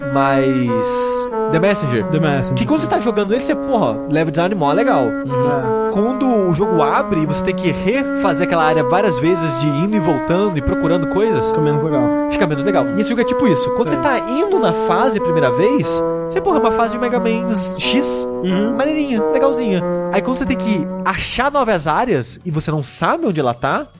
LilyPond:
\new Staff \with { instrumentName = "bassoon" } { \time 4/4 \tempo 4 = 91 cis'4 b4 a8 gis8 fis4 | gis4 cis2 cis'4 | b8 a8 gis4 a8 gis8 fis4 | cis'4 b4 e'4 dis'4 |
cis'4 a4 d'4 cis'4 | b4 e'4 a4 b4 | e4 a8 gis8 fis4 b,4 | cis4 dis4 f4 fis4 | }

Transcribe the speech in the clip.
mas. The Messenger. The Messenger. Que quando sim. você tá jogando ele, você, porra, level design mó legal. É. Quando o jogo abre e você tem que refazer aquela área várias vezes de indo e voltando e procurando coisas, Fica menos legal. fica menos legal. E esse jogo é tipo isso. Quando Sei. você tá indo na fase a primeira vez, você, porra, é uma fase de Mega Man X, Uhum. maneirinha, legalzinha. Aí quando você tem que achar novas áreas e você não sabe onde ela tá,